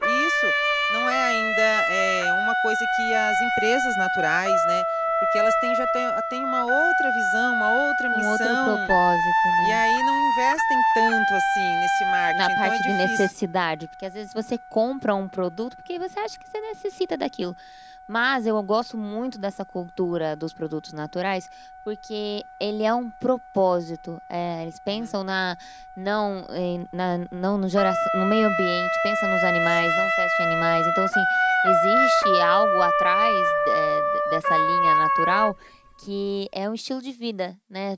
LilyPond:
\new Staff \with { instrumentName = "trumpet" } { \time 4/4 \tempo 4 = 54 d''4 e''4 fis''2 | e''2 fis''2 | a''4 ais''8 a''8 g''2 | fis''1~ |
fis''1~ | fis''1~ | fis''4 e''2. | fis''8 e''8 d''2 cis''4 | }